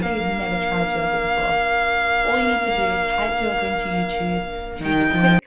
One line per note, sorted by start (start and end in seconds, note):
0.00 4.80 A#3
0.00 4.80 D4
0.00 5.39 A#4
0.00 4.82 F5
4.80 5.10 D#3
4.80 5.39 D#4
4.80 5.39 G5
5.13 5.39 F3